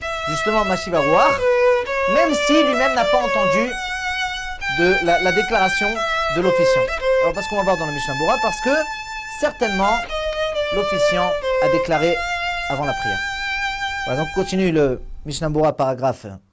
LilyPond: \new Staff \with { instrumentName = "violin" } { \time 4/4 \tempo 4 = 131 e''2 cis''4 b'4 | cis''4 d''4 e''8 d''8 cis''4 | fis''2 g''4 fis''4 | g''4 e''4 c''4 e''16 c''8. |
a''1~ | a''4 g''8 f''8 dis''4 d''4~ | d''4 c''4 f''2 | g''1 | }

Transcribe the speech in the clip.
justement Mashiva même si lui-même n'a pas entendu la, déclaration de l'officiant. Alors parce qu'on va voir dans le Mishnah Bora, parce que certainement l'officiant a déclaré avant la prière. Voilà, donc continue le Mishnah Bora paragraphe